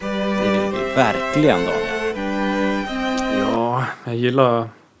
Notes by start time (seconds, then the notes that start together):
0.00 G3 G4 B4 D5
0.70 C4 C5 E5
1.42 A3 A4 F#5
2.12 G3 D4 B4 G5
2.86 C4 D#5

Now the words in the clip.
Det vill vi verkligen Daniel. Ja, jag gillar att